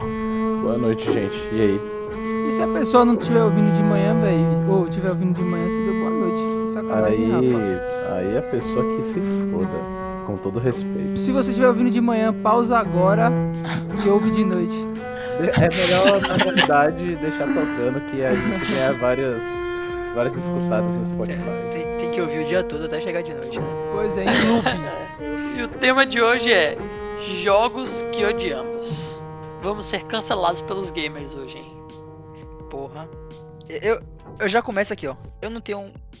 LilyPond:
\new Staff \with { instrumentName = "double bass" } { \time 4/4 \tempo 4 = 56 a4 gis4 a4 e4~ | e4 a2 b4 | a8 g8 fis4 g2 | e4 a4 b4 c'4 |
d'4 e'4 f'4 f4 | ais2 dis4 dis'8 d'8 | c'8 ais8 gis4 ais4 dis4~ | dis1 | }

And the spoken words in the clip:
Boa noite, gente. E aí? E se a pessoa não estiver ouvindo de manhã, velho, ou estiver ouvindo de manhã, você deu boa noite. Que sacanagem, hein, Rafa? Aí, aí a pessoa que se foda. Com todo respeito. Se você estiver ouvindo de manhã, pausa agora e ouve de noite. É melhor, na realidade, deixar tocando que a gente ganha várias, várias escutadas no Spotify. Tem, tem que ouvir o dia todo até chegar de noite, né? Pois é, em loop. E o tema de hoje é Jogos que odiamos. Vamos ser cancelados pelos gamers hoje, hein? Porra. Eu, eu já começo aqui, ó. Eu não tenho